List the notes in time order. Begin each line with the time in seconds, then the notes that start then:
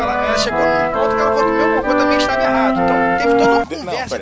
0.00 G#3 B3 B4 D5
0.25 A3
0.46 E3 B3 G#4 E5
0.89 A3 E4 C5
1.38 E4 A4
1.82 B3 D4 G4 D5
2.29 C4 E5
2.74 F3 A4 F5
3.19 A#3 C#4 A#4